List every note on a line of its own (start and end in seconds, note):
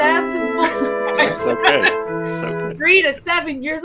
0.00 0.69 C4
0.00 2.74 E4
0.00 0.34 G4
0.00 0.69 E5
0.37 0.69 A4
0.69 1.38 G#3
0.69 1.38 B4
0.69 1.37 D5
1.38 2.05 A3
1.38 2.40 A4
1.38 2.06 C5
2.05 2.74 E3
2.05 2.74 B4
2.43 2.77 G#4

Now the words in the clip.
devs and full stack. so good. So good. Three to seven years